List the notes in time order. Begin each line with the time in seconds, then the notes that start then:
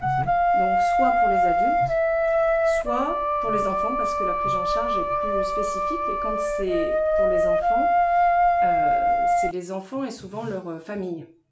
0.00 F#5
0.25 F5
1.88 E5
2.84 D5
6.65 D#5
7.61 F5